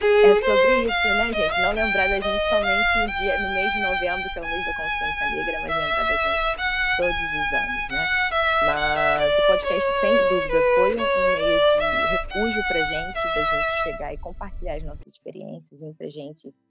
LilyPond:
\new Staff \with { instrumentName = "violin" } { \time 4/4 \tempo 4 = 137 gis'4 c''4 f''4 dis''8 f''8 | g''4 dis''4 f''4 g''4~ | g''2 gis''2~ | gis''4 e''2 fis''4 |
gis''2 fis''4 e''4 | fis''8 e''8 d''4 cis''2 | b'4 cis''4 d''4 e''4 | fis''2 e''2 | }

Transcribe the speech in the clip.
é sobre isso, né, gente? Não lembrar da gente somente no dia, no mês de novembro, que é o mês da consciência negra, mas lembrar da gente todos os anos, né? Mas o podcast, sem dúvida, foi um, um meio de refúgio para a gente, da gente chegar e compartilhar as nossas experiências entre a gente